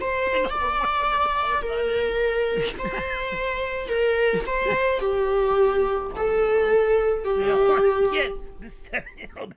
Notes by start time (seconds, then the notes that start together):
0.00 C5
0.50 D5
1.62 A#4
2.78 C5
3.88 A#4
4.46 C5
4.99 G4
6.15 A4
7.24 G4